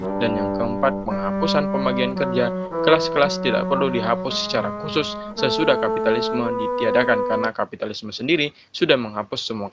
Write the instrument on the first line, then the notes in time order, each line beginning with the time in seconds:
bassoon
0.00 G2
1.09 G3
2.14 F#3
2.69 E3
3.22 F#3
4.27 G#3
5.36 A3
6.41 B3